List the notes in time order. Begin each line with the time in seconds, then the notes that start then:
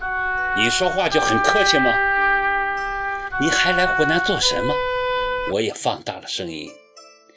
0.00 F#4
1.10 G4
3.30 F#4
4.41 B4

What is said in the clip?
你说话就很客气吗？你还来湖南做什么？我也放大了声音。